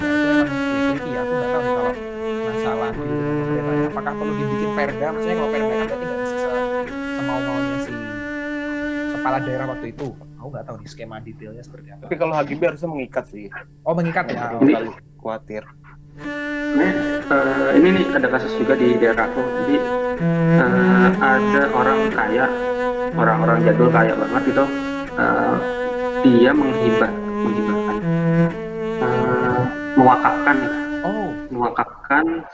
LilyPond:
\new Staff \with { instrumentName = "cello" } { \time 4/4 \tempo 4 = 61 d'8 cis'8 b4 a4 d4 | gis4 a4 b4 cis'4 | d'2 d2~ | d1~ |
d8 d'4 cis'4 a4 b8~ | b8 e8 fis8 gis8 a8 b4 e8~ | e8 cis'4 b4. a8 gis8~ | gis8 e8 a4 d'2 | }